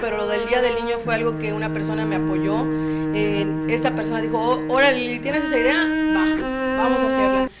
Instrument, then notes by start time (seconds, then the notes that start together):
cello
0.00 A#3
1.05 D#3
5.31 D#4
6.40 C4